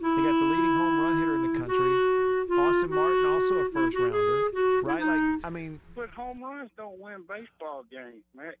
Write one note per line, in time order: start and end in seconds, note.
0.00 1.64 E4
1.65 2.46 F#4
2.46 2.87 F4
2.87 3.70 F#4
3.71 3.92 E4
3.92 4.09 F#4
4.09 4.51 G#4
4.52 4.83 F#4
4.85 4.96 E4
4.96 5.37 D#4